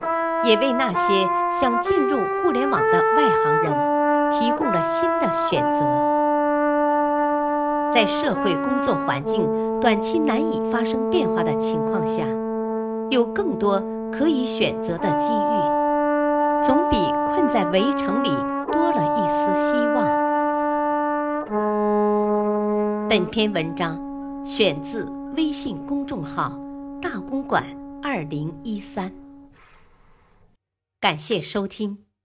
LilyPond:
\new Staff \with { instrumentName = "trombone" } { \time 4/4 \tempo 4 = 65 e'4 f'4 g'4 a'4 | d'4 e'4 d'2~ | d'4 cis'4 a2~ | a1~ |
a16 d'2. cis'8.~ | cis'16 d'2. gis8.~ | gis4~ gis16 cis'2~ cis'8.~ | cis'1 | }